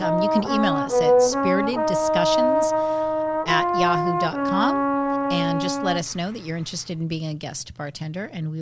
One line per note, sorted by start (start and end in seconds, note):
0.00 0.43 D#4
0.46 0.88 C#4
0.88 1.30 B3
1.30 1.73 C#4
1.75 3.47 D#4
3.47 4.31 F4
4.31 6.03 C#4